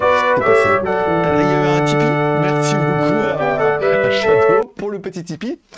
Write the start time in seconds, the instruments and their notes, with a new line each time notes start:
0.00 tuba B3, trombone F#4, horn B4, trumpet D5
0.39 tuba A3, trombone G4, horn C#5, trumpet E5
0.66 tuba G3
0.81 tuba F#3, trombone A4, horn D5, trumpet F#5
1.06 tuba E3
1.28 tuba D3
2.96 tuba D4
3.20 tuba C#4
3.37 tuba B3, trombone G4, trumpet G5
3.57 tuba A3, trombone A4, trumpet F#5
3.79 tuba G3, trombone B4, trumpet E5
4.22 tuba A3, trombone A4, horn C#5